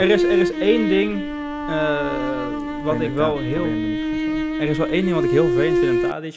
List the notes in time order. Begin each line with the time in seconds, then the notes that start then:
0.00 F4
0.52 D#4
1.13 D4
3.34 D#4
5.02 F4